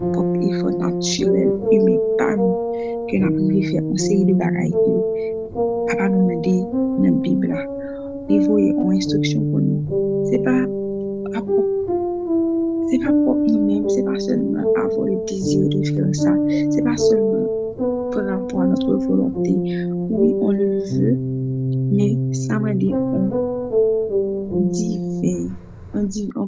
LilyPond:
\new Staff \with { instrumentName = "tuba" } { \time 4/4 \tempo 4 = 76 f4. g8 a4 ais4 | dis4 f4 a4 ais4~ | ais8 c'4 cis'4 d'4 d8~ | d8 g2 g'8 f'8 e'8~ |
e'8 d'4 g4 a4 d8~ | d8 d'4 a4 b4 c'8~ | c'8 f4 g4 c4.~ | c4 c'8 b8 a8 g8 f4 | }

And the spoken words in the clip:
propre effort naturel, humain pas nous, que nous avons faire une série de bagailles que papa nous m'a dit dans la Bible. Les voyez en instruction pour nous. C'est pas propre c'est pas nous-mêmes, c'est pas seulement avoir le désir de faire ça, c'est pas seulement par rapport à notre volonté. Oui, on le veut, mais ça m'a dit en divin, en,